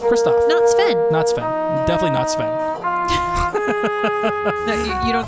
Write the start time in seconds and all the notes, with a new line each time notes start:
0.00 A#3
1.40 D#4
2.83 F4
3.53 G#4
4.88 F#4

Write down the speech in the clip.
Kristoff. Not Sven. Not Sven. Definitely not Sven. No, you, you don't